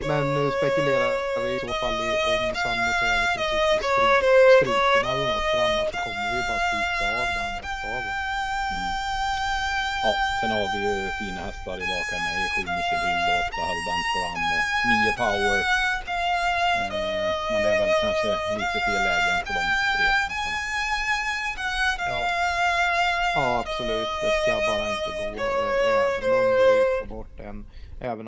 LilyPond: \new Staff \with { instrumentName = "violin" } { \time 4/4 \tempo 4 = 71 cis''2 dis''4 f''4 | dis''8 cis''8 c''8 cis''8 dis''4 f''4~ | f''4 g''2.~ | g''2 gis''4 f''4 |
ais''4 gis''4 fis''4 f''4 | dis''2 f''4 g''4 | gis''4. fis''8 f''2 | dis''2 cis''4 c''4 | }